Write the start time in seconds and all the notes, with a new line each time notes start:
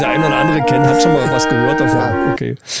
0.00 G#3 D#4 C5 G#5
0.57 A#3 D4 A#4 F5
1.19 D#3 D#4 G5
1.79 D#4
2.08 C#4 F4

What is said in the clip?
der ein oder andere kennt, hat schon mal was gehört davon. Ja. Okay.